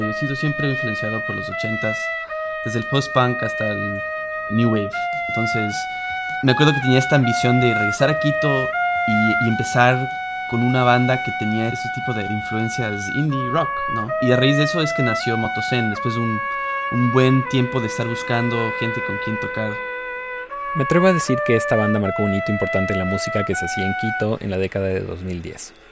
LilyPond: \new Staff \with { instrumentName = "trumpet" } { \time 4/4 \tempo 4 = 79 dis''2 e''4 dis''4~ | dis''2~ dis''8 f''4 fis''8~ | fis''8 gis''8 fis''8 f''4 dis''4 f''8~ | f''8 fis''2.~ fis''8~ |
fis''4. cis''4 dis''4 e''8 | fis''4 cis''2 b'4~ | b'2. cis''4 | d''4 e''2 fis''4 | }